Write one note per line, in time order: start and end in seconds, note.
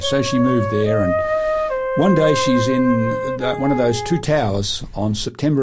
0.00 0.84 C#5
0.84 1.69 D#5
1.69 3.39 C5
3.39 4.24 G#4